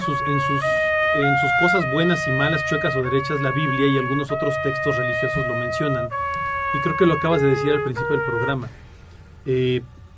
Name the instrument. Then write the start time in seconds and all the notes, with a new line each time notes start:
trumpet
0.00 C#5
0.61 D#5
1.22 F5
1.80 D#5
3.04 C#5
4.29 D#5
6.10 C#5
7.31 G#4
7.95 A#4